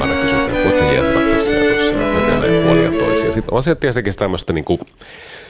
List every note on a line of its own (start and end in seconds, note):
0.00 0.49 A#3
0.00 0.49 C#4
0.00 0.49 C#5
0.00 0.48 F#5
0.49 0.96 B3
0.49 0.97 D4
0.49 1.24 B4
0.49 0.74 G5
0.74 0.98 F#5
0.96 1.45 C#4
0.96 1.46 E4
0.96 1.44 E5
1.24 1.96 A4
1.44 2.18 D4
1.44 1.93 D4
1.44 1.93 F#5
1.93 2.42 G#3
1.93 2.40 B4
1.99 2.41 E5
2.20 2.43 B3
2.40 2.91 E3
2.40 3.40 E4
2.40 2.64 A4
2.40 2.90 D5
2.64 2.89 G#4
2.91 3.39 A3
2.91 3.43 A4
2.91 3.41 C#5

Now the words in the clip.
aina kysytään, että voit sä jeesata tässä ja tuossa ja, okay. ja näin puolia toisia. Sitten on se tietenkin tämmöistä, niin kuin,